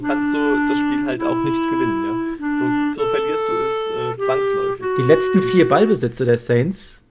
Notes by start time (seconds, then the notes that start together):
0.00 D4
1.17 E4
2.37 D4
2.96 A4
4.17 G4
4.79 F#4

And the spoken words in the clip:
kannst du das Spiel halt auch nicht gewinnen, ja. So, so verlierst du es äh, zwangsläufig. Die letzten vier Ballbesitze der Saints